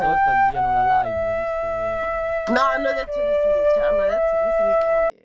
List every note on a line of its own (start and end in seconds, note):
0.00 0.51 G5
0.53 1.03 F#5
1.03 3.06 E5
3.07 4.09 D5
4.09 5.10 E5